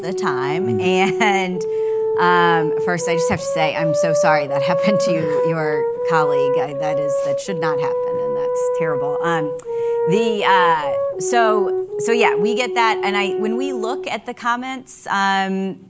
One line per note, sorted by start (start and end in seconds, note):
0.00 1.48 F#4
1.52 2.97 A4
2.97 3.34 B4
3.35 3.72 C#5
3.73 4.46 D5
4.46 5.19 C#5
5.19 5.56 B4
5.57 5.94 A#4
5.94 6.68 B4
6.68 7.42 C#5
7.45 9.64 B4
9.64 10.38 A#4
10.38 10.75 B4
10.79 11.12 C#5
11.12 11.87 F#4
11.88 12.61 G#4
12.61 14.09 F#4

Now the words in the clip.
the time. And um, first, I just have to say, I'm so sorry that happened to you, your colleague. I, that is that should not happen, and that's terrible. Um, the uh, so so yeah, we get that, and I when we look at the comments, um,